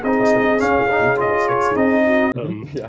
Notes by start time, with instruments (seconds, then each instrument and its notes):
0.00 tuba C4, horn G#4, trumpet D#5
0.06 trombone D#4
0.58 trombone C#4, tuba C#4, trumpet F5
0.90 trombone D#4
1.17 trombone F4, trumpet D#5
1.48 trumpet C#5
1.74 tuba C4, trombone D#4, trumpet D#5
2.06 horn F#4